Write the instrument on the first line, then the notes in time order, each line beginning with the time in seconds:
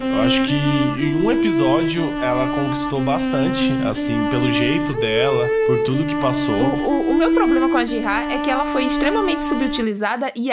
viola
0.00 C4
0.47 D4
0.99 E4
1.96 D4
2.95 C4
3.95 D4
4.93 A4
5.91 D4
6.89 E4
7.87 D4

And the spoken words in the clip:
Eu acho que em um episódio ela conquistou bastante, assim, pelo jeito dela, por tudo que passou. O, o- o meu problema com a Jihá é que ela foi extremamente subutilizada e